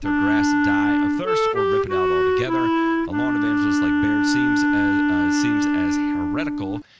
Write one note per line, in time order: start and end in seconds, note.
0.03 1.24 D4
1.24 1.54 A4
1.54 1.85 G4
1.87 2.45 F#4
2.45 3.07 E4
3.09 6.80 D4